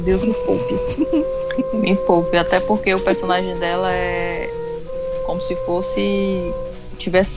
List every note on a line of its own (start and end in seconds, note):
0.00 0.97 B4
0.98 2.89 C5
2.89 4.83 A#4
4.85 6.77 C5